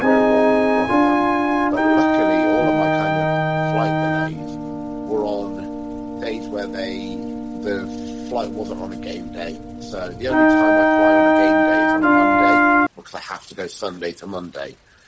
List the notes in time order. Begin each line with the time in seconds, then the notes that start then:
0.00 C4 D#4 G#4 G#5
0.87 D4 F4 A#4
1.73 D#4 G5
2.59 D#3
4.30 A#3 D4 F5
10.29 D#4 G5
12.01 D4 F4 F5